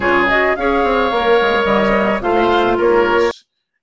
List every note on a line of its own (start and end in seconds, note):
0.00 0.54 C#3
0.00 0.28 F4
0.00 0.55 G#4
0.00 0.27 C#5
0.28 0.56 F#4
0.28 0.55 D#5
0.55 0.83 C#4
0.55 1.12 G#4
0.55 2.22 C#5
0.55 1.64 F5
0.83 1.11 C4
1.11 1.38 A#3
1.11 2.21 A#4
1.41 1.65 G#3
1.64 2.20 G3
1.64 2.19 D#5
2.21 2.78 A3
2.21 3.31 F4
2.21 2.77 C5
2.21 2.77 F5
2.77 3.31 A#3
2.77 3.31 A#4
2.77 3.31 C#5